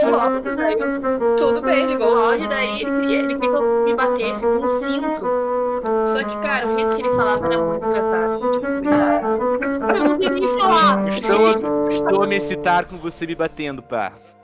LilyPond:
\new Staff \with { instrumentName = "bassoon" } { \time 4/4 \tempo 4 = 150 ais8 c'8 cis'8 dis'8 cis'8 c'8 ais4 | c'4 ais4 gis4 cis'4~ | cis'8 b8 ais4 b8 gis8 ais8 b8 | cis'8 dis'8 b4. a4 gis8~ |
gis8 a4 b4 e4 a8~ | a4 b8 cis'8 d'4 a8 b8 | cis'8 a8 d'8 cis'8 b8 a8 g4 | a4 d2. | }